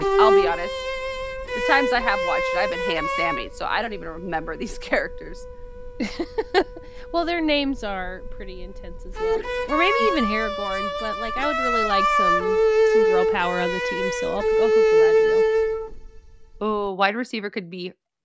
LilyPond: \new Staff \with { instrumentName = "viola" } { \time 4/4 \tempo 4 = 121 g'4 c''2 b'4 | c''4. b'8 cis''4 b'4~ | b'1~ | b'1~ |
b'2~ b'8 a'8 b'8 cis''8~ | cis''8 d''2~ d''8 e''4 | d''4 a'2 b'4~ | b'4 a'2. | }